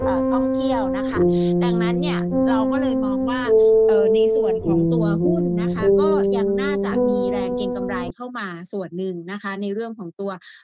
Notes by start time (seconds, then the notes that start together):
0.00 C4
1.15 F3
2.31 C4
3.45 A3
4.65 E3
5.19 F3
5.81 G3
6.92 B3